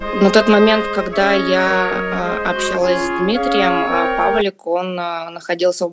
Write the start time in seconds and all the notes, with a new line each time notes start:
0.00 G#3 G#4 C5 D#5
1.11 C#4 C#5 E5
1.37 D#5
1.66 F#3 A#4
2.20 G#3 G#4 C5
2.52 F#4
2.78 C#3 F4 G#4 C#5
3.32 C#4 G#4 C#5 F5
3.87 C4 A#4 G5
4.16 A#3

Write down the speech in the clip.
На тот момент, когда я э, общалась с Дмитрием, э, Павлик, он э, находился в